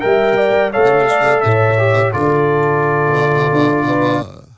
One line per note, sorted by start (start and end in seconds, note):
0.00 0.75 G3
0.00 0.71 A#4
0.00 0.37 E5
0.00 0.71 G5
0.37 0.71 D5
0.71 1.44 A3
0.71 1.77 A4
0.71 1.07 C#5
0.71 1.40 F5
1.08 1.43 D5
1.40 2.14 A2
1.40 2.12 C#5
1.40 2.11 E5
1.77 2.12 G4
2.12 3.52 D3
2.12 4.22 F4
2.12 3.86 A4
2.12 4.22 D5
3.52 4.22 D4
3.86 4.22 B4